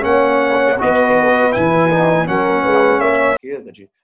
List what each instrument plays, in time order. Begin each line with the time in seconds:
0.00 tuba A#3, trombone C#4, trumpet F#5
0.06 horn C#5
0.79 tuba B3, trombone F#4, horn B4, trumpet D#5
1.52 tuba E3, trombone E4, trumpet G#5
1.89 trombone D#4
2.25 tuba F#3, trombone C#4, horn A#4, trumpet F#5
2.62 tuba G#3, horn B4
3.00 tuba A#3, horn C#5, trumpet E5